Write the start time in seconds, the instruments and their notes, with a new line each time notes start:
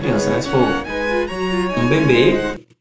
0.00 cello B3, viola F4, violin G#4 C#5
0.19 viola D#4
0.42 cello A#3, viola C#4, violin C#5 F#5
0.84 cello G#3, viola D#4, violin B4 G#5
1.08 viola F4
1.27 cello F#3, viola F#4, violin C#5 A#5
1.50 viola F4
1.69 cello G#3, viola D#4, violin G#5
1.92 viola C#4
2.13 viola D#4, violin C5
2.34 violin F#5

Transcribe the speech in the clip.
criança, né? Se for um bebê,